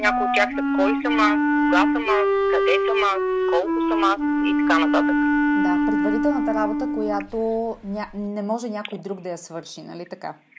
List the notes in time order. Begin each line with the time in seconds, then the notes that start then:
0.00 B3
0.49 C#4
1.01 D4
2.05 G4
3.10 F#4
3.61 E4
4.16 D4